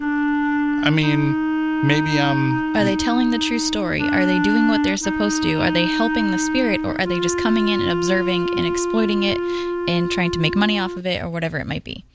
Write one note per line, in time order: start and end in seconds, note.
0.00 0.99 D4
0.99 3.97 D#4
3.97 4.97 D4
5.00 7.00 D#4
7.02 11.00 F4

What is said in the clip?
I mean, maybe I'm. Are they telling the true story? Are they doing what they're supposed to? Are they helping the spirit, or are they just coming in and observing and exploiting it and trying to make money off of it, or whatever it might be?